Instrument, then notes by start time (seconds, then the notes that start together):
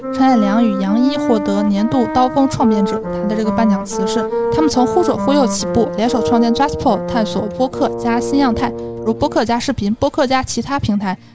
bassoon
0.00 C4
0.85 D4
1.75 D#4
2.57 A3
3.02 F3
3.42 G3
3.89 A3
4.29 A#3
4.73 A3
5.15 G3
5.58 F3
6.04 D#3
6.85 F3
7.69 A#2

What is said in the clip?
陈彦良与杨一获得年度刀锋创编者，他的这个颁奖词是：他们从忽左忽右起步，联手创建 Jasper，探索播客加新样态，如播客加视频、播客加其他平台，